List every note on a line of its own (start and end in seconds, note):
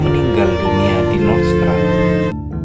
0.00 1.18 A#2
0.00 0.58 F3
0.00 1.18 A#4
0.00 1.17 D5
0.61 1.74 F4
1.18 2.32 F3
1.18 2.32 A4
1.18 2.32 C5
1.74 2.31 D#4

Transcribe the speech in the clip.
meninggal dunia di Nordstrand.